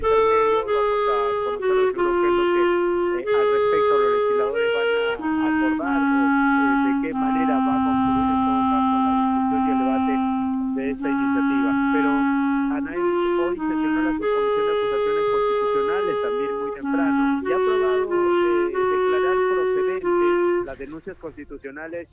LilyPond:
\new Staff \with { instrumentName = "clarinet" } { \time 4/4 \tempo 4 = 93 a'4 gis'4. fis'8 f'4~ | f'4 gis'2 ais'4 | dis'4 cis'2 c'4~ | c'1~ |
c'4 cis'2. | f'4 dis'4 gis'2~ | gis'2 cis'4 fis'4 | f'4 fis'2 f'4 | }